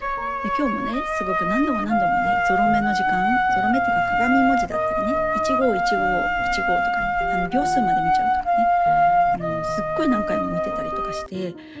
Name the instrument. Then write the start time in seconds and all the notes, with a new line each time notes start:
flute
0.00 C#5
0.92 D#5
1.89 F5
2.80 F#5
3.72 F5
4.70 D#5
5.60 F5
7.49 F#5
8.44 F5
9.39 D#5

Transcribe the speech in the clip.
で今日もねすごく何度も何度もねゾロ目の時間ゾロ目っていうか鏡文字だったりね151515とかねあの秒数まで見ちゃうとかね あのすっごい何回も見てたりとかして